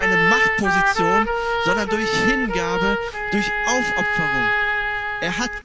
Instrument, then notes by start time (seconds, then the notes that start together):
oboe
0.00 A4
0.63 G4
0.95 A4
1.25 A#4
1.87 A4
2.48 A#4
3.12 G#4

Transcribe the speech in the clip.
eine Machtposition, sondern durch Hingabe, durch Aufopferung. Er hat